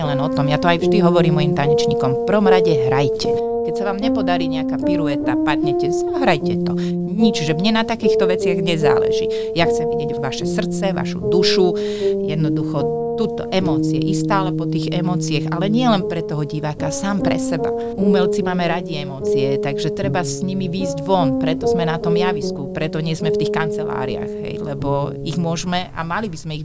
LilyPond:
\new Staff \with { instrumentName = "tuba" } { \time 4/4 \tempo 4 = 75 c'4 f4 ais4 a4 | ais4 c'4 d'8 dis'8 f'4 | f4 ais4 a8 g8 a4 | ais4 f4 gis4 g8 dis8 |
ais4 dis2. | gis4 cis'8 c'8 ais8 gis8 fis4 | gis4 cis4 cis'8 c'8 ais8 gis8 | fis4 gis2 cis4 | }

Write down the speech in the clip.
je len o tom. Ja to aj vždy hovorím mojim tanečníkom. V prvom rade hrajte. Keď sa vám nepodarí nejaká pirueta, padnete, zahrajte to. Nič, že mne na takýchto veciach nezáleží. Ja chcem vidieť vaše srdce, vašu dušu, jednoducho túto emócie, ísť stále po tých emóciách, ale nie len pre toho diváka, sám pre seba. Umelci máme radi emócie, takže treba s nimi výjsť von, preto sme na tom javisku, preto nie sme v tých kanceláriách, hej, lebo ich môžeme a mali by sme ich